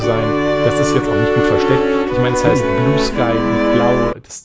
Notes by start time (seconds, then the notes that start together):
0.00 D3 D4 F#4 D5
1.04 D4 A4
1.57 C#4
2.07 B3 B4
2.58 A3 C#4
3.10 G#3 B3 E4 D5